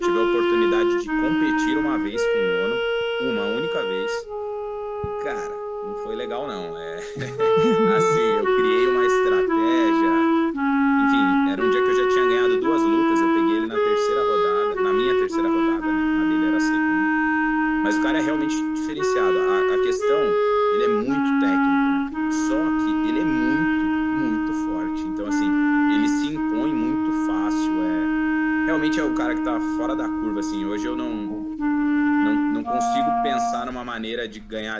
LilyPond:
\new Staff \with { instrumentName = "clarinet" } { \time 4/4 \tempo 4 = 57 f'4 dis'4 ais'2 | gis'2. a'4 | fis'4 e'4 cis'4 fis'4 | e'4 gis'4 fis'8 e'8 dis'4~ |
dis'2 fis'4 gis'4 | cis'4 dis'2. | d'4 dis'2.~ | dis'2 d'4 ais4 | }